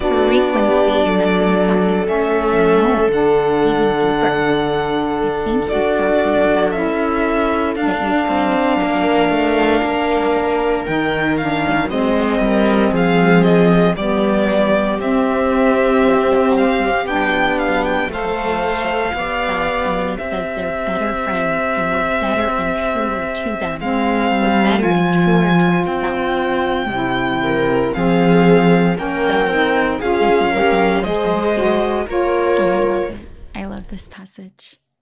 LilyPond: <<
  \new Staff \with { instrumentName = "violin" } { \time 4/4 \tempo 4 = 58 d''2 e''4 fis''4~ | fis''4. d''4 e''4 f''8~ | f''2~ f''8 g''8 f''8 dis''8~ | dis''8 f''8 dis''8 d''4 e''4. |
f''8 g''8 f''16 g''16 f''2 e''8~ | e''2. f''4 | gis''4 g''2 f''4 | g''4 f''4 dis''4 cis''4 | }
  \new Staff \with { instrumentName = "viola" } { \time 4/4 fis'8 g'8 a'2.~ | a'1~ | a'8 ais'2. c''8 | ais'8 gis'4 g'2~ g'8~ |
g'4. c''4 d''4 c''8~ | c''1~ | c''2~ c''8 ais'8 gis'4 | ais'4 gis'8 ais'8 c''4 ais'4 | }
  \new Staff \with { instrumentName = "saxophone" } { \time 4/4 d'2 cis'4 d'4~ | d'4. fis'4 e'4 d'8~ | d'2~ d'8 dis'8 d'8 c'8~ | c'4. b4 c'4.~ |
c'8 d'4 a'4 g'4.~ | g'2. c'4 | f'2 e'4 c'4 | cis'8 dis'8 f'8 g'8 gis'8 fis'8 f'4 | }
  \new Staff \with { instrumentName = "cello" } { \time 4/4 b4 fis4 a4 d4~ | d4. d'4 cis'4 d'8 | c'8 ais8 a8 ais4 dis4 gis8 | g8 f4 g4 c'4.~ |
c'8 b4 a4 b4 c'8~ | c'2. gis8 g8 | f4 c'4 c4 f4 | ais8 c'8 cis'4 gis4 ais4 | }
>>